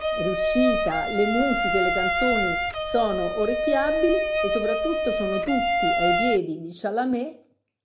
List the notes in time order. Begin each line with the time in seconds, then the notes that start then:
0.00 D#5
0.91 F5
2.73 D#5
5.48 F5